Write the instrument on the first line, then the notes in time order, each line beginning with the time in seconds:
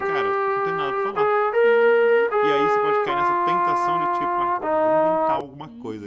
trombone
0.00 G4
1.15 G#4
1.52 A#4
2.31 G#4
3.07 F4
4.62 D#4